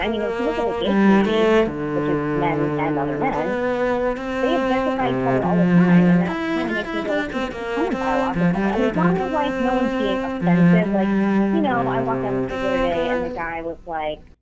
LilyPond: \new Staff \with { instrumentName = "cello" } { \time 4/4 \tempo 4 = 144 ais2 g4 a4 | d1 | b2 c'2 | c4 f2 e'4 |
f'8 e'8 d'8 c'8 ais4 c'4 | f8 g8 a8 f8 c'2~ | c'4 f4 g2 | c2 c'4 b4 | }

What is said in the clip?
I mean, if you look at the gay community, which is men and other men, they objectify each other all the time, and that kind of makes me go, well, see, this is kind of biological. And as long as like no one's being offensive, like you know, I walked down the street the other day, and the guy was like,